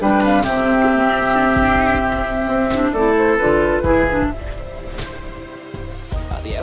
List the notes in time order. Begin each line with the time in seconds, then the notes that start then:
0.00 G3 D4 B4 G5
0.24 F5
0.43 C3 C4 G4 E5
2.46 C4
2.72 D4
2.91 A3 E4 A4 D5
3.18 C5
3.37 D3 F4 B4
3.81 E3 E4 G#4
4.10 D4